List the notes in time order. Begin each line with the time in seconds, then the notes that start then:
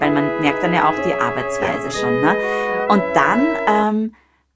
0.00 E4 G#4 B4 E5
0.47 D#4
0.96 C#4 C#5
1.92 G#3 B4 D#5
2.41 F#4
2.86 C#4 E4 E5
3.37 A#4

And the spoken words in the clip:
weil man merkt dann ja auch die Arbeitsweise ja. schon. Ne? Ja. Und dann ähm,